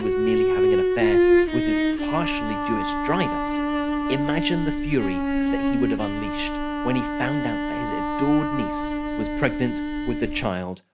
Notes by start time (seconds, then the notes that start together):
0.00 F#4
0.99 F4
1.47 D#4
1.98 D4
4.97 C#4
6.00 D4